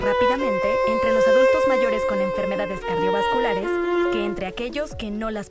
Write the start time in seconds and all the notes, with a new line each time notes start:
0.00 B4
0.38 C5
2.80 A#4
3.62 F4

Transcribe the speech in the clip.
rápidamente entre los adultos mayores con enfermedades cardiovasculares que entre aquellos que no las